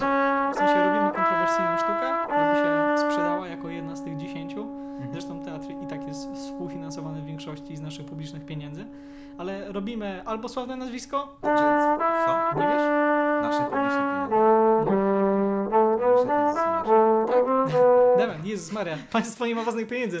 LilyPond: \new Staff \with { instrumentName = "trombone" } { \time 4/4 \tempo 4 = 105 cis'4 d'4 e'2 | d'2 cis'2~ | cis'1~ | cis'1~ |
cis'1 | d'4 e'4 d'2 | cis'4 a4 g4. a8 | b8 d'8 e'8 a8. b16 c'8 b4 | }